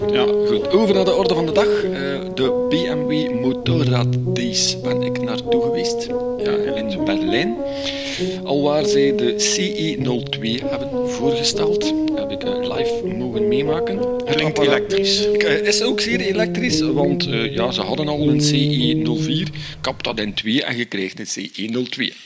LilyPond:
\new Staff \with { instrumentName = "tuba" } { \time 4/4 \tempo 4 = 99 gis4 cis'8 b8 ais8 gis8 fis4 | b2 b,4 fis4 | b4 ais4 b8 gis8 cis'8 dis'8 | f'8 cis'4 fis4 gis4.~ |
gis8 cis4 cis'8 b8 ais8 gis8 dis'8 | cis'8 b8 ais8 fis8 gis8 ais8 b8 ais8 | gis8 g8 gis4. fis8 f8 dis8 | f8 cis8 fis4 d4 dis4 | }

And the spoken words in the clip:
Ja. Goed. Over naar de orde van de dag. Eh, de BMW Motorrad Days ben ik naartoe geweest. Ja, eh, in het- Berlijn. Alwaar zij de CE02 hebben voorgesteld. Heb ik eh, live mogen meemaken. Het Klinkt apparaat- elektrisch. Is ook zeer elektrisch, want ja, ze hadden al een CE04. Kap dat in twee en je krijgt een CE02.